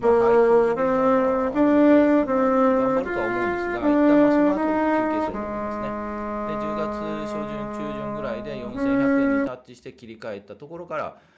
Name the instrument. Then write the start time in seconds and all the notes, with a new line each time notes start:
bassoon
0.02 A#3
0.75 C4
1.54 D4
2.26 C4
3.04 F4
3.80 D4
4.55 D#4
5.33 G#3
8.73 C#4